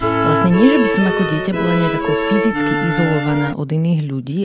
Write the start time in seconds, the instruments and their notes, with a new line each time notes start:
0.00 tuba A2, clarinet C#4, oboe E4, violin A4
0.49 tuba A3, clarinet E4, oboe A4, violin C#5
0.98 tuba G#3, clarinet F#4, violin D#5
1.27 tuba F#3
1.51 tuba G#3, clarinet E4, oboe B4, violin E5
2.00 tuba A3, oboe A4, violin C#5
2.51 tuba D3, clarinet D4, violin F5
3.03 tuba D4
3.26 oboe A#4